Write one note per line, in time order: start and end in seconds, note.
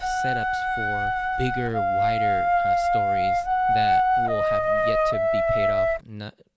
0.00 1.71 F#5
1.73 3.43 F5
3.43 4.27 F#5
4.27 5.12 D#5
5.12 5.97 E5